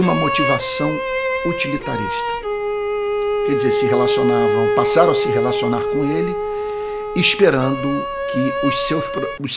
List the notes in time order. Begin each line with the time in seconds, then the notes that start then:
0.02 C#5
0.59 C5
1.82 A#4
2.42 G#4
7.60 C#5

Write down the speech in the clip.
uma motivação utilitarista. Quer dizer, se relacionavam, passaram a se relacionar com ele, esperando que os seus, os